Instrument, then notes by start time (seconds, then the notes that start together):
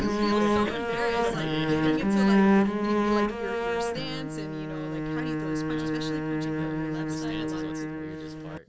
cello
0.00 G#3
0.69 A#3
1.33 D#3
2.02 G3
2.66 G#3
3.29 A#3
3.96 D#3